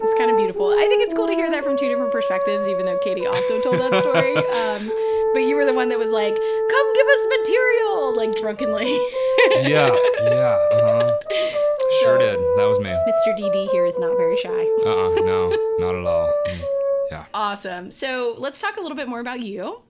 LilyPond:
\new Staff \with { instrumentName = "horn" } { \time 4/4 \tempo 4 = 112 a'4 gis'4 e'4 cis''4~ | cis''2 b'2~ | b'4 a'2.~ | a'1 |
d''8 b'8 c''4 b'4 d''4~ | d''4 dis''8 d''8 c''4 b'4 | e''4 d''8 c''8 b'4 a'4~ | a'2 d''4 cis''4 | }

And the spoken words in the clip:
It's kind of beautiful. I think it's cool to hear that from two different perspectives, even though Katie also told that story. um, but you were the one that was like, come give us material, like drunkenly. Yeah, yeah, uh huh. Sure So- did. That was me. Mr. DD here is not very shy. Uh uh no, not at all. Mm, Yeah. Awesome. So let's talk a little bit more about you.